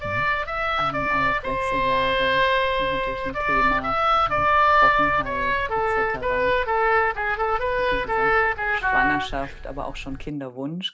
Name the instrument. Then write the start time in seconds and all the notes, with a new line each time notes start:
oboe
0.00 D5
0.46 E5
0.93 D5
1.43 C5
3.34 D5
3.83 E5
4.29 D5
5.24 C#5
5.69 A4
6.21 B4
6.66 A4
7.15 G#4
7.37 A4
7.59 B4
8.07 A4
8.56 G#4
8.81 F#4